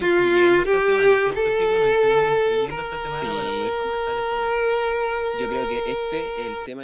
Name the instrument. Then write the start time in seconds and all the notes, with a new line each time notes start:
violin
0.01 F4
0.65 G4
1.35 A4
2.69 A#4